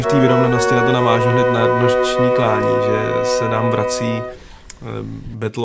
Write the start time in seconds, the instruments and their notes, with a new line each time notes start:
0.00 bassoon A#3, cello F#4, saxophone C#5, clarinet E5
0.24 saxophone B4
0.48 saxophone C#5, clarinet F#5
0.95 bassoon B3, saxophone B4, clarinet D#5